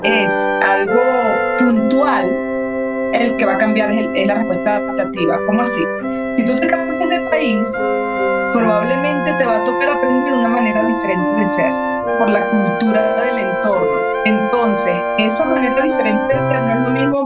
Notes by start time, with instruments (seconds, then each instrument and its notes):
0.00 tuba G3, trombone D4, horn B4, trumpet G5
0.85 tuba A3, trombone A4, horn C5, trumpet F5
1.29 tuba B3
1.74 tuba C4, trombone G4, trumpet E5
5.14 tuba G3, horn B4, trumpet D5
6.00 tuba C4, horn C5, trumpet E5
7.29 tuba A#3
7.72 tuba G#3, trombone C4, trumpet F5
8.16 tuba G3
8.58 tuba F3, trombone F4, trumpet G#5
9.44 tuba F4, trumpet A5
10.78 tuba E4
11.16 tuba D4, horn D5
11.59 tuba C4
12.03 tuba A#3, trumpet G5
12.85 trombone E4, horn C5
13.72 tuba A3, trombone F4, trumpet F5
14.14 trumpet G5
14.56 tuba A#3, horn D5
15.43 tuba C4, horn C5
15.88 trombone D4
16.32 tuba C3, trombone E4
16.72 horn A#4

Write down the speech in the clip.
es algo puntual, el que va a cambiar es, la respuesta adaptativa. ¿Cómo así? Si tú te cambias de país, probablemente te va a tocar aprender una manera diferente de ser por la cultura del entorno. Entonces, esa manera diferente de ser no es lo mismo